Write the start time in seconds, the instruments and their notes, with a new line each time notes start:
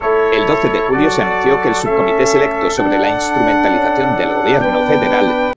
0.00 tuba A3, trombone E4, flute A4, trumpet C#5
0.91 tuba F#3, trombone F#4, trumpet D5
1.84 tuba A3, trombone C#4, trumpet E5
2.76 trombone D4, tuba D4, trumpet F#5
3.69 tuba C#4
4.60 tuba B3, flute B4, trumpet G5